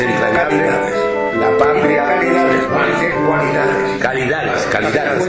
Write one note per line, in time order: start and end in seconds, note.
0.00 0.47 F#3
0.00 0.47 F#4
0.00 0.46 C5
0.00 0.44 A5
0.46 0.89 G3
0.46 0.91 D4
0.46 1.35 B4
0.46 0.69 G5
0.70 0.90 F#5
0.89 1.33 G#3
0.89 1.12 E4
0.89 1.79 E5
1.12 1.33 D4
1.33 1.82 A3
1.33 1.78 C4
1.33 2.02 A4
1.80 2.21 B3
1.80 2.24 D4
1.80 2.25 D5
2.02 2.68 G4
2.21 2.65 C4
2.21 2.89 C4
2.21 2.67 E5
2.67 3.12 F#3
2.67 3.12 A4
2.67 3.10 D5
2.89 3.11 A3
3.10 3.58 D3
3.10 4.01 D4
3.10 3.35 G4
3.10 3.55 C5
3.39 3.59 F#4
3.58 4.02 G3
3.58 4.03 G4
3.58 4.02 B4